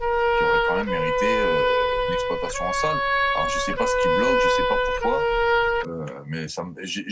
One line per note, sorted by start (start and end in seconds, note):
0.00 0.83 A#4
0.86 2.53 B4
2.53 3.76 C#5
3.76 5.00 B4
5.00 5.84 A#4